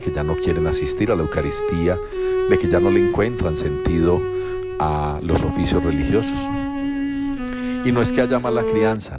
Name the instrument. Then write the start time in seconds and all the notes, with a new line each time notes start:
viola
0.01 F#4
1.06 G#4
2.11 F#4
2.62 F4
3.17 F#4
5.27 C#4
7.37 B3
8.45 A3